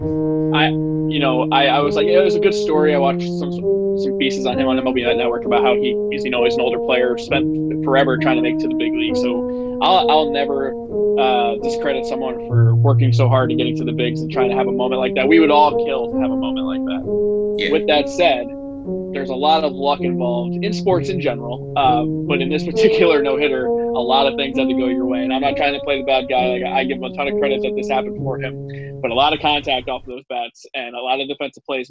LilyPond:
\new Staff \with { instrumentName = "tuba" } { \time 4/4 \tempo 4 = 66 dis2 gis4 f4 | g4 c'8 ais8 gis4 ais4 | dis4 dis'4 b4 ais4 | gis8. ais4 ais,4 dis4 g16~ |
g8. gis8 ais8 c'4 gis4 cis'16~ | cis'8. fis4~ fis16 f4 cis4 | dis8 f8 a4 ais4 c'4 | cis'4 fis4 gis4 cis4 | }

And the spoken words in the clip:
I, you know, I, I was like, it was a good story. I watched some some pieces on him on MLB Network about how he is, you know, he's an older player, spent forever trying to make it to the big league. So I'll I'll never uh, discredit someone for working so hard and getting to the bigs and trying to have a moment like that. We would all kill to have a moment like that. Yeah. With that said, there's a lot of luck involved in sports in general, um, but in this particular no hitter, a lot of things had to go your way. And I'm not trying to play the bad guy. Like I give him a ton of credit that this happened for him, but a lot of contact off of those bats and a lot of defensive plays